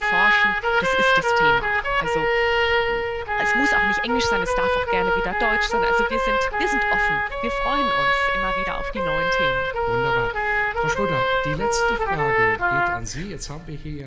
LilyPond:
\new Staff \with { instrumentName = "oboe" } { \time 4/4 \tempo 4 = 148 gis'4. ais'8 c''4 ais'4 | gis'8 cis''8 ais'2. | gis'2 ais'4 b'4 | ais'4 gis'4 ais'4 c''4 |
gis'2 cis''2~ | cis''2 c''2 | ais'4. gis'4 ais'8 c''4~ | c''8 ais'4 a'16 g'16 a'4 f'4 | }